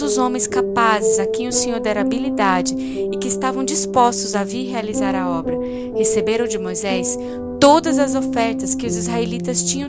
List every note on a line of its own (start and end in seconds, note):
0.00 0.49 G#3
0.51 0.99 G3
0.99 1.48 A3
1.51 1.97 B3
1.97 2.94 C4
2.94 4.90 G3
4.93 5.42 C4
5.44 5.92 B3
5.92 6.88 A3
6.88 7.85 B3
7.85 8.83 C4
8.85 9.83 F3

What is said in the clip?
os homens capazes a quem o Senhor dera habilidade e que estavam dispostos a vir realizar a obra. Receberam de Moisés todas as ofertas que os israelitas tinham